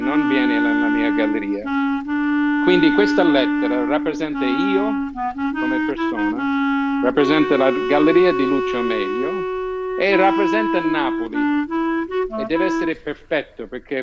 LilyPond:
\new Staff \with { instrumentName = "clarinet" } { \time 4/4 \tempo 4 = 149 d'1 | cis'4 d'2.~ | d'2~ d'8. cis'4~ cis'16~ | cis'8. b8 cis'8 dis'4 e'8 dis'8 cis'16~ |
cis'4.~ cis'16 fis'2~ fis'16~ | fis'1~ | fis'4 e'2. | d'4 e'4 fis'8 a8 e'4 | }